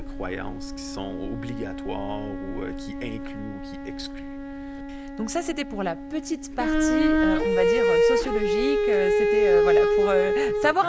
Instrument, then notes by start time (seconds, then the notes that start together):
viola
0.00 C#4
6.59 D#4
7.40 A#4
8.26 G#4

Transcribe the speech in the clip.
croyances qui sont obligatoires ou qui incluent ou qui excluent. Donc ça, c'était pour la petite partie, euh, on va dire, sociologique. Euh, c'était euh, voilà pour savoir